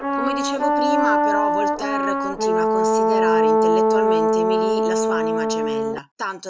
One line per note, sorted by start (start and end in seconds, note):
0.00 0.58 C#4
0.58 1.78 D4
1.79 2.37 C#4
2.37 5.97 A3